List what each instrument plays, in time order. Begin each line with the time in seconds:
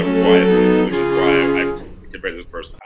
0.00 cello F#3, viola A3, violin C#4 A4
0.49 viola B3, violin D#4
0.88 cello C#3, viola C#4, violin F4 G#4